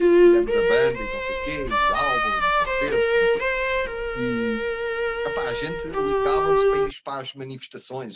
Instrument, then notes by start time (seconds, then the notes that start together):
viola
0.00 F4
0.47 A#4
0.94 C5
1.70 D5
1.94 D#5
2.41 D5
2.65 C5
2.91 A#4
3.40 C5
3.86 A#4
5.93 G4